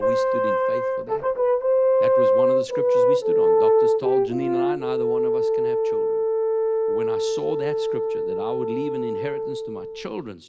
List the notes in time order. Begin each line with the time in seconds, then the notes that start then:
0.00 C5
1.07 A4
1.22 C5
1.36 B4
1.60 C5
2.69 B4
3.21 A4
4.02 G4
4.30 F4
4.80 A4